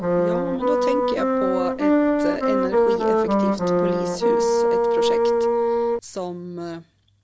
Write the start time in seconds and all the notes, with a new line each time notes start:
0.00 F3
0.59 B3
1.16 C4
1.79 D4
2.39 C4
2.71 A#3
2.98 A3
3.26 G3
3.58 F3
4.19 A#3